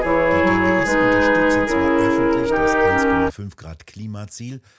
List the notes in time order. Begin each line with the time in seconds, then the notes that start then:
0.00 E3 E4 G#4 C#5
0.42 F#3
0.85 G#3 D#4 B4
1.66 C#3 E4 A#4
2.46 D#3 D#4 G4
2.89 C#4